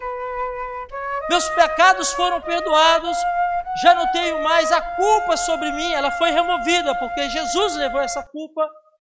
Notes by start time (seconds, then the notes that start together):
0.00 B4
0.91 C#5
1.20 D#5
1.81 C#5
2.41 D#5
3.03 F5
3.63 F#5
4.22 D#5
4.80 F5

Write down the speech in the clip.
meus pecados foram perdoados, já não tenho mais a culpa sobre mim, ela foi removida, porque Jesus levou essa culpa.